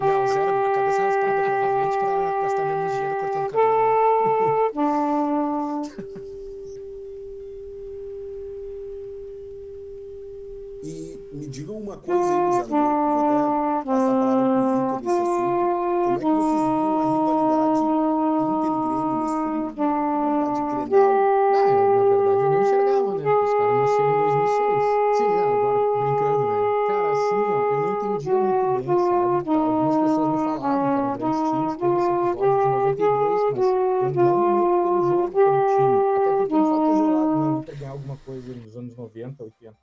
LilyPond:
\new Staff \with { instrumentName = "saxophone" } { \time 4/4 \tempo 4 = 51 g'2. a'4 | d'4 g'2.~ | g'2~ g'16 f'8 d'4 c'16~ | c'8. f'4 dis'2~ dis'16~ |
dis'8. d'4 g'2 gis'16~ | gis'1 | fis'8 f'8 dis'4 cis'8 dis'8 f'8 g'8 | gis'8 fis'8 f'4 g'4 dis'4 | }